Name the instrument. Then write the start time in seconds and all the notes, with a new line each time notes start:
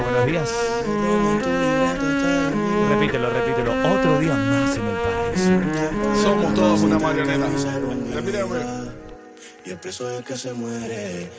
cello
0.00 B3
0.30 A#3
0.84 G#3
1.40 C4
1.96 C#4
2.52 G#3
3.10 A#3
3.67 C4
4.24 C#4
4.76 A#3
5.34 F#3
5.64 D#3
5.93 G#3
6.46 G#2
7.00 C#3